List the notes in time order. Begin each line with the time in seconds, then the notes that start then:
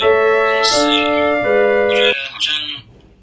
0.00 A3 A4 C#5 E5
0.70 D4 D5 F5
1.43 G#3 B4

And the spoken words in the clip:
好像是哎，我觉得好像